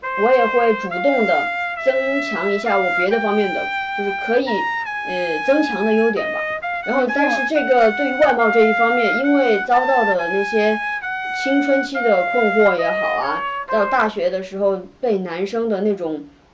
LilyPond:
\new Staff \with { instrumentName = "trumpet" } { \time 4/4 \tempo 4 = 136 c''2 f''2 | e''2 f''4 g''4~ | g''2 ais''4 gis''4~ | gis''2 dis''4 f''8 fis''8 |
gis''4 fis''2 f''4~ | f''4 fis''4 a''4 gis''4~ | gis''4 fis''2 f''4~ | f''4 dis''4 cis''4 c''4 | }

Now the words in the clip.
我也会主动的增强一下我别的方面的，就是可以。呃，增强的优点吧。然后，但是这个对于外貌这一方面，因为遭到的那些青春期的困惑也好啊，到大学的时候被男生的那种